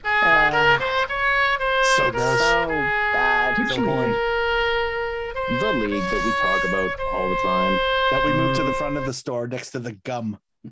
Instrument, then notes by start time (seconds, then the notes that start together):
oboe
0.04 G#4
0.52 A#4
0.79 C5
1.09 C#5
1.59 C5
2.13 A#4
2.69 G#4
3.76 A#4
5.34 C5
5.90 C#5
6.98 C5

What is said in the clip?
Uh, so gross. so bad. which So boring. league? The league that we talk about all the time. That we moved Mm. to the front of the store next to the gum.